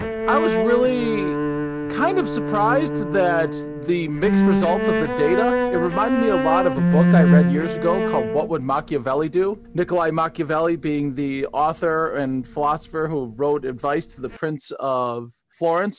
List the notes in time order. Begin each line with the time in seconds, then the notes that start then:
0.00 A3
0.85 D3
4.21 G3
4.66 A3
5.06 B3
5.92 C4
6.76 F3
7.63 A3
8.46 A#3